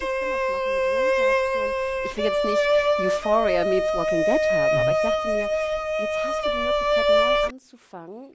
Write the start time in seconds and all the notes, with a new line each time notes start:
0.00 C5
2.17 D5
3.22 D#5
6.42 D5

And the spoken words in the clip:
einen Spin-off machen mit jungen Charakteren. Ich will jetzt nicht Euphoria meets Walking Dead haben, mhm. aber ich dachte mir, jetzt hast du die Möglichkeit, neu anzufangen.